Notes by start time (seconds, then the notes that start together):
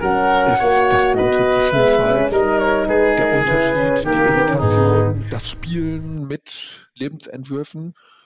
0.00 F#3 C#4 A#4 F#5
0.58 A#3 F#4 C#5
1.14 B3 B4 D#5
1.71 G#3 B3 E5
2.03 C#4
2.30 G3 D#4 A#4 D#5
2.58 C#5
2.87 G#3 G#4 B4
3.16 A#4
3.44 C#3 E4 B4
3.74 C#4
4.01 D#3 A#3 G4 A#4
4.32 B3
4.46 C#4
4.56 G#2 B3 D#4 G#4